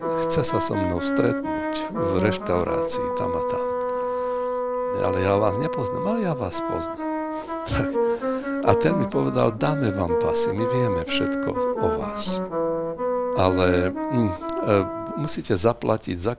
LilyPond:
\new Staff \with { instrumentName = "bassoon" } { \time 4/4 \tempo 4 = 125 e4 e'8 dis'8 cis'4 dis'4 | e8 fis8 gis8 e8 b2~ | b1~ | b4. e'4 dis'4 e'8 |
cis'8 ais8 c'8 cis'8 ais8 g8 gis4 | cis'4 ais4 b4 cis'4 | b8 a8 gis8 fis8 e4 b4 | cis'4 dis'4 e'2 | }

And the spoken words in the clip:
chce sa so mnou stretnúť v reštaurácii tam a tam ale ja vás nepoznám, ale ja vás poznám. Tak. A ten mi povedal, dáme vám pasy, my vieme všetko o vás. Ale e, musíte zaplatiť za